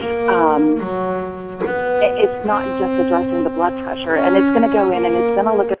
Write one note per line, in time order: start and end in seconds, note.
0.00 0.79 A#3
0.79 1.61 F#3
1.66 2.46 B3
2.46 4.10 C4
4.11 4.92 C#4
4.92 5.74 A#3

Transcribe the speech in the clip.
um, it's not just addressing the blood pressure and it's going to go in and it's going to look at